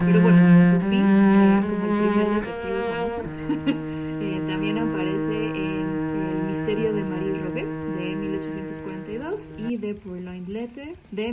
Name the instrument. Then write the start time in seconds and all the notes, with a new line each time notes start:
cello
0.00 F3
0.81 G3
1.62 G#3
2.43 A#3
3.25 D#3